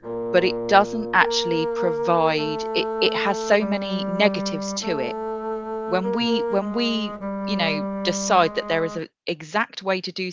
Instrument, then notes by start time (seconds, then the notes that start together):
bassoon
0.03 A#2
1.19 A#3
2.37 A3
3.59 G3
4.81 A3
6.02 A#3
6.58 G#3
7.19 G3
8.41 G#3